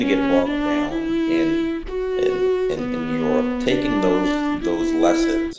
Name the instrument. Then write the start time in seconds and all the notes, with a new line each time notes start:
viola
0.00 C#4
0.45 D4
0.90 E4
1.88 F#4
2.77 B3
3.68 D4
4.62 E4